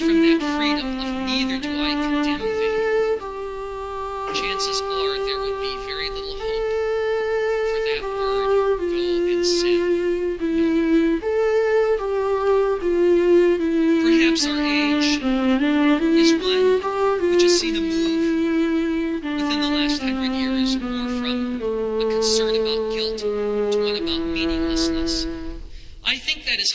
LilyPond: \new Staff \with { instrumentName = "viola" } { \time 4/4 \tempo 4 = 75 e'8 d'8 c'4 d'4 a'4 | g'1 | a'2 g'4 f'4~ | f'4 e'4 a'4 g'4 |
f'4 e'4 d'4 c'8 d'8 | e'8 fis'8 g'8 f'8 e'2 | d'4 c'4 b4 a4~ | a4 gis4 e2 | }